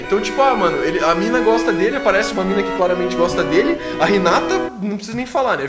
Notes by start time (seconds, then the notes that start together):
0.00 D#4 B4 F#5
0.06 F#4
0.95 E4 G#5
1.88 A#3 C#4 C#5 F#5
2.34 A#4 E5
2.83 B3 F#4 D#5
3.30 C#4 D5
3.76 B2 D#4 B4 D#5
4.24 E4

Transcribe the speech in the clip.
Então, tipo, ah, mano, ele, a mina gosta dele, aparece uma mina que claramente gosta dele. A Hinata, não precisa nem falar, né?